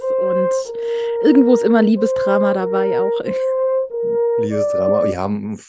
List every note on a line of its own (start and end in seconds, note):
0.00 0.65 C5
0.65 1.94 A#4
1.95 2.59 C5
2.59 3.23 A#4
3.24 3.89 C5
3.90 4.50 A#4
4.50 5.15 D5